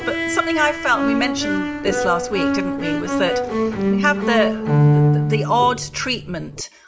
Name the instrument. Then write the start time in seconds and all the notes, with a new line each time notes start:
double bass
0.00 E4
0.92 C#4
1.39 D4
1.89 B3
2.32 C#4
2.81 D4
3.05 C#4
3.25 B3
3.50 A3
3.74 G3
4.21 A3
4.67 D3